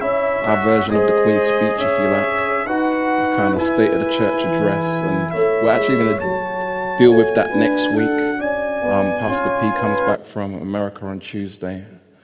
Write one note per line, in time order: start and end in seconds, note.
0.00 0.89 C#4
0.00 0.44 E4
0.00 0.89 C#5
0.00 0.88 E5
0.45 0.89 F#4
0.89 1.77 G#3
0.89 2.66 G#4
0.89 1.77 C5
0.89 1.78 D#5
1.77 2.65 C#4
1.77 2.65 C#5
1.77 2.66 E5
2.65 3.53 D#4
2.65 3.56 F#4
2.65 5.31 B4
2.65 3.55 F#5
3.56 4.44 E4
3.56 6.19 E4
3.56 5.30 G#5
4.44 5.32 E3
5.30 5.73 A3
5.30 7.49 C#5
5.30 6.18 E5
5.73 6.17 G#3
6.19 7.09 F#3
6.19 9.27 F#4
6.19 7.08 A5
7.09 7.52 A3
7.09 7.97 G#5
7.49 8.40 D4
7.49 7.93 B4
7.93 8.37 A4
7.93 8.40 F#5
8.37 8.82 C#4
8.37 9.26 D5
8.37 10.15 G#5
8.82 9.26 B3
9.27 10.15 C#4
9.27 10.15 F4
9.27 9.71 C#5
9.74 10.15 B4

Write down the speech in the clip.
our version of the Queen's speech, if you like, a kind of state of the church address. And we're actually going to deal with that next week. Um, Pastor P comes back from America on Tuesday.